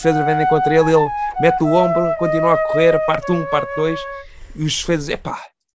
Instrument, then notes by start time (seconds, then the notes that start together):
flute
0.00 F#5
0.78 G#5
0.94 A5
1.05 G#5
1.33 F#5
1.63 E5
2.16 D#5
3.21 C#5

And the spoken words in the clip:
defesas vêm contra ele, ele mete o ombro, continua a correr, parte 1, um, parte 2, e os defesas, epá,